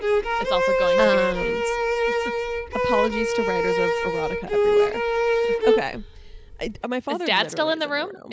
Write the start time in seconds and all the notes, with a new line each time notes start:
0.00 G#4
0.23 A#4
0.44 C5
1.33 A#4
2.71 B4
3.09 A#4
4.48 G#4
4.92 A#4
5.60 A4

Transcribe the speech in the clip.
It's also going to the Um, aliens. Apologies to writers of erotica everywhere. Okay. I, my father Is Dad still in the literally room?